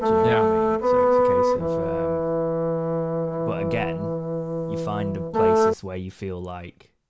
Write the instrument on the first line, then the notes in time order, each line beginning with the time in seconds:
bassoon
0.00 A3
0.80 B3
1.57 E3
5.33 A3